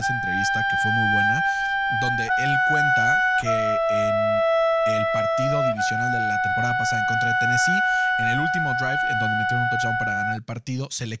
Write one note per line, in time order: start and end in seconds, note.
0.00 2.27 G5
2.27 3.42 F#5
3.44 5.75 E5
5.75 10.37 F#5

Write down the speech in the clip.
esa entrevista, que fue muy buena, donde él cuenta que en el partido divisional de la temporada pasada en contra de Tennessee. En el último drive, en donde metieron un touchdown para ganar el partido, se le